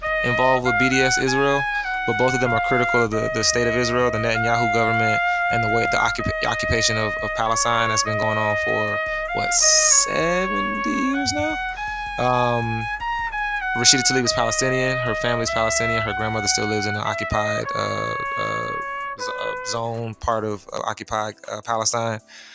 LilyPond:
\new Staff \with { instrumentName = "trumpet" } { \time 4/4 \tempo 4 = 97 dis''4 f''8 fis''8 gis''4 fis''4 | f''4 dis''2 f''4~ | f''2 dis''2 | cis''4 dis''2 f''8 dis''8 |
cis''2 fis''4 gis''4~ | gis''4 ais''8 gis''8 fis''4 dis''4~ | dis''4 e''4 fis''4. e''8 | dis''8 cis''2~ cis''8 b'4 | }